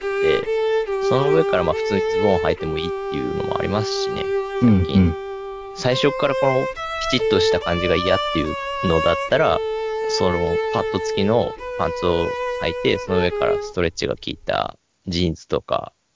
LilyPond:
\new Staff \with { instrumentName = "violin" } { \time 4/4 \tempo 4 = 140 g'4 a'4 g'2 | a'2 g'2~ | g'1~ | g'4.~ g'16 c''2 e''16~ |
e''8. a'4 d''2 cis''16~ | cis''4.~ cis''16 a'2~ a'16~ | a'2. b'4~ | b'2~ b'8 a'8 gis'4 | }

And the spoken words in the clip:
で、その上からまあ普通にズボン履いてもいいっていうのもありますしね。うん。最近最初からこのピチッとした感じが嫌っていうのだったら、そのパッド付きのパンツを履いて、その上からストレッチが効いたジーンズとか、